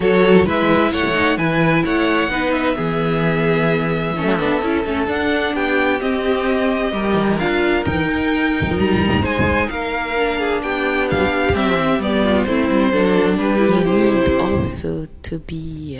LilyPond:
<<
  \new Staff \with { instrumentName = "violin" } { \time 4/4 \tempo 4 = 130 cis''4 e''4 fis''4 gis''4 | fis''4. e''2~ e''8~ | e''2. fis''4 | g''4 dis''2. |
f''4 g''2 ais''4 | gis''4 f''2 g''4 | f''4 e''4 d''4 c''4~ | c''4 b'4 c''2 | }
  \new Staff \with { instrumentName = "violin" } { \time 4/4 a'4 b'4 cis''4 b'4 | cis''4 b'4 gis'2~ | gis'4 a'2. | g'2. ais'4~ |
ais'1 | c''4 ais'4. gis'8 g'4~ | g'2~ g'8 f'8 e'4 | a'4 g'2. | }
  \new Staff \with { instrumentName = "viola" } { \time 4/4 fis'4 e'4. dis'8 e'4~ | e'4 dis'4 b2~ | b4 cis'8 d'8 e'8 cis'8 d'4~ | d'4 c'2 g'4 |
f'4 dis'2.~ | dis'2 d'2~ | d'4 c'4 b4 c'4 | d'4. e'16 f'16 e'2 | }
  \new Staff \with { instrumentName = "cello" } { \time 4/4 fis4 gis4 a4 e4 | a4 b4 e2~ | e4 a8 b8 cis'8 a8 d'4 | b4 c'2 g4 |
d'4 dis'2 g4 | gis4 ais2 b4~ | b4 c'4 g4 a8 g8 | fis4 g4 c2 | }
>>